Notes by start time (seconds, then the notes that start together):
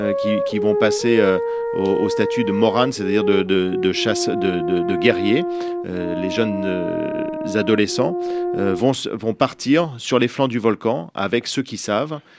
0.00 C#5
0.49 G#4
0.98 A#4
2.95 G#4
3.45 F#4
3.92 F4
5.89 D#4
7.87 F4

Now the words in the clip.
qui, qui, vont passer au, statut de moran, c'est-à-dire de, de, chasse, de, guerriers, les jeunes adolescents vont, vont partir sur les flancs du volcan avec ceux qui savent